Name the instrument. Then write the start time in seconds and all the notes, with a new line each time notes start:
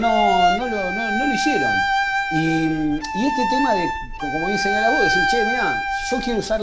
violin
0.00 F5
0.59 G5
3.01 A5
4.18 G5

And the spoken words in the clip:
no, no, lo, no, lo hicieron. Y, este tema de, como bien señala vos, decir, che, mirá, yo quiero usar